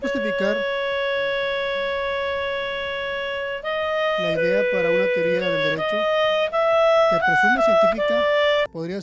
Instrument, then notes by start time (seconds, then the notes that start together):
clarinet
0.02 C#5
3.63 D#5
4.35 B4
5.40 C#5
5.77 D#5
6.51 E5
7.21 F#5
7.57 E5
7.97 D5